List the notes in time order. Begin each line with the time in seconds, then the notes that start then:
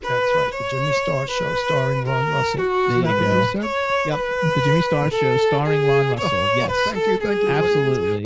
0.03 B4
0.51 C#5
1.28 B4
2.05 A#4
2.57 F#4
3.04 B4
3.62 C#5
4.10 B4
5.10 A4
5.65 G#4
6.17 C#5
6.67 B4
6.94 A4
7.20 G#4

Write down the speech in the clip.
That's right. The Jimmy Star Show starring Ron Russell. There Isn't you that what go. you said? Yep. The Jimmy Star Show starring Ron oh, Russell. Oh, yes. thank you. Thank you. audience. Absolutely.